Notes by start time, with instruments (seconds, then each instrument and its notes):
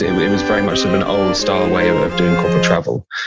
0.00 cello B3, viola D4, violin G4 G5
0.68 cello C4, viola C4, violin D#5
1.03 cello A#3, viola D4, violin D5
1.39 cello G#3, viola D#4, violin G#4 C5
1.76 violin A#4
2.08 cello F3, viola G#4, violin C5 F5
2.44 violin D#5